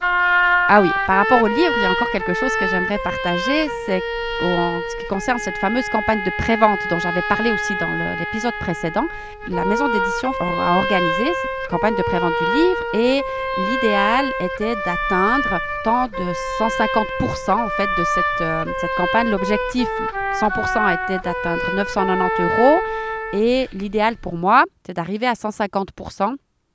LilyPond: \new Staff \with { instrumentName = "oboe" } { \time 4/4 \tempo 4 = 82 f'4 g'8 a'8 ais'4 a'4 | c''4 ais'2 gis'4~ | gis'1~ | gis'4 ais'4 c''2 |
ais'2 c''2 | d''2 c''2 | d''4. c''4 b'8 a'8 g'8 | fis'4 b'4 a'2 | }